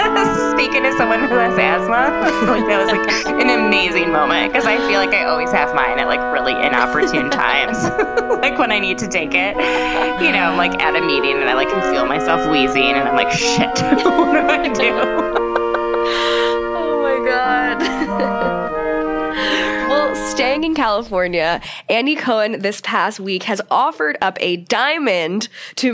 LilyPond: <<
  \new Staff \with { instrumentName = "flute" } { \time 4/4 \tempo 4 = 93 a'8 b'8 cis''4 d''4 e''8 d''8 | cis''4 a'4 b'4 cis''4 | dis''1~ | dis''2~ dis''8. fis''4~ fis''16~ |
fis''8. cis''4 dis''4 fis''4 f''16~ | f''8. fis''4 f''4 dis''4 d''16~ | d''2. ais'4 | dis''2 c''2 | }
  \new Staff \with { instrumentName = "oboe" } { \time 4/4 e'4 a'2 b'4 | a'4 fis'4 gis'4 fis'4~ | fis'1~ | fis'2~ fis'8. b'4~ b'16~ |
b'16 ais'4. c''8. cis''16 dis''4 cis''16~ | cis''16 b'8 ais'2 c''4 ais'16~ | ais'2. f'4 | ais'4 gis'8 g'8 gis'2 | }
  \new Staff \with { instrumentName = "clarinet" } { \time 4/4 cis'8 d'8 e'4 fis'4 e'4~ | e'4 fis'4 e'8 d'8 cis'4 | b1~ | b2~ b16 cis'8 dis'4 cis'16~ |
cis'8. fis'2 gis'4~ gis'16~ | gis'8. cis'8 dis'8 f'4 fis'8 f'8.~ | f'2. d'8 c'8 | ais4 dis'2. | }
  \new Staff \with { instrumentName = "bassoon" } { \time 4/4 a4. gis8 fis4 gis4 | a4 d'4 gis4 ais4 | b2 b,2~ | b,2~ b,8. b4 fis16~ |
fis8. fis'8 f'8 dis'8 cis'8 c'4 cis'16~ | cis'16 b8 ais8 c'8 cis'4 a4 ais16~ | ais2. gis4 | g8 f8 dis4 gis2 | }
>>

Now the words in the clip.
Speaking as someone who has asthma, like that was like an amazing moment because I feel like I always have mine at like really inopportune times, like when I need to take it. You know, I'm like at a meeting and I like can feel oh, myself wheezing, and I'm like, shit, what do I do? Oh my god. Well, staying in California, Andy Cohen this past week has offered up a diamond to